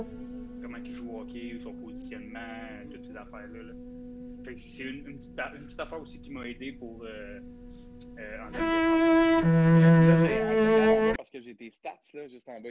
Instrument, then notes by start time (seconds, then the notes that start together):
cello
0.00 B3
8.58 E4
9.42 E3
10.29 A3